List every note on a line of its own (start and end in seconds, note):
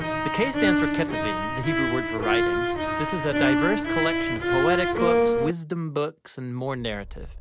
0.00 0.53 D#4
0.53 1.08 D4
1.11 1.63 D#4
1.63 2.18 E4
2.22 2.76 F4
2.76 3.31 D#4
3.31 3.84 D4
3.84 4.39 E4
4.40 4.95 F4
4.97 5.50 A#3